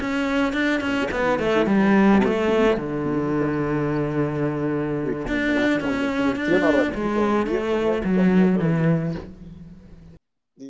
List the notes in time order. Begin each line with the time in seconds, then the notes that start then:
0.00 C#4
0.53 D4
0.80 C#4
1.11 B3
1.39 A3
1.66 G3
2.23 A3
2.76 D3
5.27 D4
5.80 C#4
6.36 D4
6.94 G#3
7.46 A3
8.04 F#3
8.58 E3